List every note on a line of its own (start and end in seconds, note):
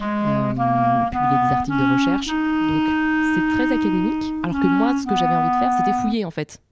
0.00 0.55 G#3
0.56 1.11 A#3
1.11 1.66 B3
1.66 2.22 C#4
2.26 4.50 D#4
4.50 5.03 C#4
5.03 6.15 B3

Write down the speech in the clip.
euh, publier des articles de recherche. Donc, c'est très académique. Alors que moi, ce que j'avais envie de faire, c'était fouiller en fait.